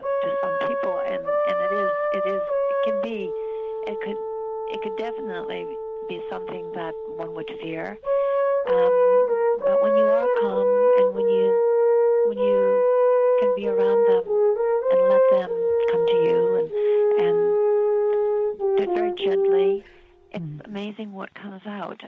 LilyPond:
\new Staff \with { instrumentName = "horn" } { \time 4/4 \tempo 4 = 97 cis''2 d''2 | cis''4 a'2.~ | a'1~ | a'4 cis''4 b'4 ais'8 cis''8~ |
cis''8 b'16 ais'16 b'4 ais'2 | b'2 ais'4 gis'8 ais'8 | c''4 ais'2 gis'4~ | gis'2 g'8 f'8 g'4 | }